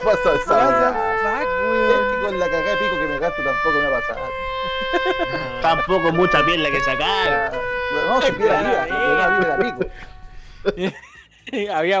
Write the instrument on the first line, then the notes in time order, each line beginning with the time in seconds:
oboe
0.00 B4
0.45 E4
0.93 A4
1.39 B4
2.30 C5
3.21 D5
4.15 C5
5.65 D5
5.88 C#5
6.13 D5
6.56 C#5
7.03 A4
7.52 B4
8.39 A4
8.63 G4
8.89 F#4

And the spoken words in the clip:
pasado esa What weá. the fuck, Es weón? que con la cagada de pico que me gasto tampoco me va a pasar. Ah, Tampoco mucha piel la que sacaron. Ah, No, si Claro, vida, lo que no había era pico. Había